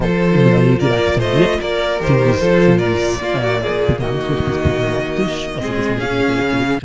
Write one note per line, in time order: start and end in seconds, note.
0.00 0.79 F3
0.00 1.98 F4
0.00 0.79 A4
0.00 0.79 C5
0.79 1.18 A#3
0.79 1.18 A#4
0.79 1.19 D5
1.18 1.58 A3
1.18 1.58 C5
1.18 1.60 D#5
1.60 2.00 A#3
1.60 2.40 A#4
1.60 2.01 D5
1.98 2.40 D#3
1.98 2.38 G4
1.98 2.78 C5
2.39 2.80 F3
2.39 3.19 F4
2.39 2.78 A4
2.78 3.20 A#2
2.78 3.18 A#4
2.78 3.98 D5
3.20 3.60 A#3
3.20 5.58 A#3
3.20 3.41 F4
3.41 3.61 F#4
3.61 4.00 A#2
3.61 4.01 G#4
3.99 5.60 D#3
3.99 5.60 F#4
3.99 5.99 D#5
5.58 5.98 G#3
5.58 5.98 C4
5.58 6.79 G#4
5.98 6.38 C#4
5.98 6.79 C#4
5.98 6.79 F5
6.40 6.79 C#3